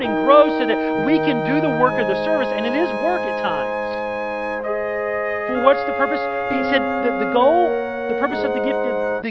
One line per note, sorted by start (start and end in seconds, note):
0.00 4.63 D#4
0.00 0.95 D#4
0.00 1.85 A#4
0.00 1.85 G5
0.95 1.87 D#3
1.85 5.54 G#3
1.85 5.53 C5
1.85 4.62 G#5
4.63 7.41 G#4
4.63 5.54 D#5
5.53 6.46 C#4
5.53 8.30 C#5
5.53 7.38 F5
6.50 7.38 C4
7.38 8.30 A#3
7.38 8.30 A#4
7.38 9.22 F#5
8.30 9.22 G#3
8.30 9.22 D#4
8.30 9.22 C5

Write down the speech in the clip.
and grow so that we can do the work of the service. And it is work at times. For what's the purpose? He said the, the goal the purpose of the gifted, the